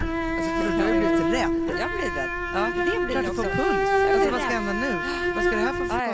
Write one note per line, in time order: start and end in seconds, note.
0.00 1.68 E4
1.71 3.42 F4
3.42 4.28 G4
4.30 6.00 F4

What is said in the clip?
Alltså för du har ju blivit rädd. Jag blir rädd. Ja, Det det blir Klart du får puls. Jag Alltså, vad ska rädd. hända nu? Vad ska det här få för ja.